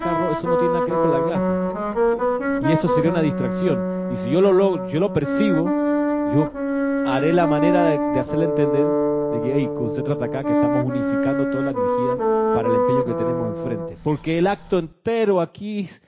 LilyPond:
\new Staff \with { instrumentName = "bassoon" } { \time 4/4 \tempo 4 = 138 e'4 b4 e4 fis4 | gis8 ais8 b8 cis'8 dis'8 b8 fis4~ | fis1 | cis'4 d'2 cis'4~ |
cis'4 d'2 d4~ | d1 | d'4 cis'2 b4 | a4 b4 e2 | }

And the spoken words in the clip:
carro, eso no tiene nada que ver con la clase y eso sería una distracción. Y si yo lo, yo lo percibo, yo haré la manera de, hacerle entender de que, hey, concéntrate acá, que estamos unificando toda la energía para el empeño que tenemos enfrente. Porque el acto entero aquí